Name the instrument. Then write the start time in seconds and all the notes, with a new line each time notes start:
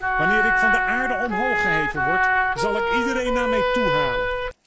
oboe
0.00 F#4
1.29 G#4
1.94 F#4
2.55 A#4
3.24 B4